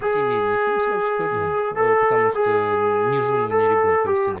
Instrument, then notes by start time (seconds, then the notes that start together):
trombone
0.01 G#4
1.75 A4
2.34 G#4
3.50 A4
4.05 G4